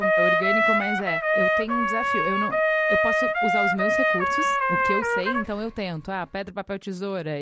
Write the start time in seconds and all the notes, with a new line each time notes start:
0.00 D#5
0.42 E5
0.80 F#5
1.05 E5
1.22 D#5
1.68 C#5
2.50 D#5
3.34 F5
3.78 D#5
4.19 C#5
4.60 C5
5.01 A#4
5.25 C5
5.33 C#5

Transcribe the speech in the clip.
orgânico, mas é, eu tenho um desafio. Eu não. Eu posso usar os meus recursos, o que eu sei, então eu tento. Ah, pedra, papel, tesoura.